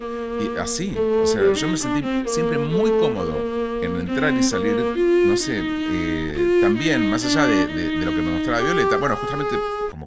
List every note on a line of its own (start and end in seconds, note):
0.00 0.89 A#3
0.95 1.38 A3
1.38 1.55 G3
1.55 1.78 D#4
1.82 2.02 D4
2.02 2.24 C4
2.24 2.69 A#3
2.70 3.15 A3
3.16 4.06 A#3
4.07 4.51 C4
4.51 4.95 A#3
4.95 5.40 F4
5.40 6.30 D#4
6.36 6.74 F4
6.74 7.19 D#4
7.22 7.67 D4
7.67 8.57 D#4
8.58 9.01 G4
9.01 9.92 G#4